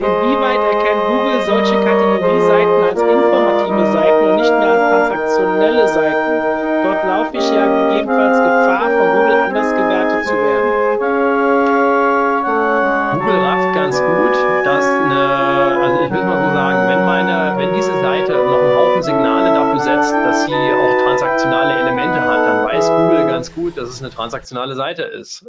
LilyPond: <<
  \new Staff \with { instrumentName = "clarinet" } { \time 4/4 \tempo 4 = 82 dis''1 | d''4 dis''4 f''4 g''4~ | g''2 dis''4 f''4 | g''4 gis''2 f''4~ |
f''4 fis''4 a''4 gis''4~ | gis''2 fis''2 | cis''4 d''4 e''4 fis''8 g''8 | a''4 g''4 fis''4 e''4 | }
  \new Staff \with { instrumentName = "saxophone" } { \time 4/4 c''2 dis''8 cis''8 c''4 | ais'1~ | ais'2 g'4 gis'4 | ais'4 gis'4 c''4 cis''4~ |
cis''2. d''4 | cis''4. b'8 ais'2~ | ais'4 b'4 a'2 | b'2~ b'8 a'8 gis'4 | }
  \new Staff \with { instrumentName = "horn" } { \time 4/4 gis'2 ais'4 gis'4 | f'4 dis'4. d'8 dis'4~ | dis'2 ais4 c'4 | cis'4 dis'4 gis'2~ |
gis'4 cis'4 fis'2~ | fis'4 f'4 cis'2 | fis'2 e'4 d'8 e'8 | fis'4 e'4 dis'4 e'4 | }
  \new Staff \with { instrumentName = "bassoon" } { \time 4/4 gis2 g4 f4 | ais8 gis8 g8 dis8 ais4 dis4~ | dis4 dis'4 cis'4 c'4 | ais4 c'4 gis4 cis'4~ |
cis'4 a8 gis8 fis4 b4 | cis'4 cis4 fis2~ | fis4 b4 cis'4 d'4 | dis'4 e'4 b4 e4 | }
>>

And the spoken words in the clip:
Inwieweit erkennt Google solche Kategorieseiten als informative Seiten und nicht mehr als transaktionelle Seiten? Dort laufe ich ja gegebenenfalls Gefahr, von Google anders gewertet zu werden. Google rafft ganz gut, dass eine, also ich will es mal so sagen, wenn meine, wenn diese Seite noch einen Haufen Signale dafür setzt, dass sie auch transaktionale Elemente hat, dann weiß Google ganz gut, dass es eine transaktionale Seite ist.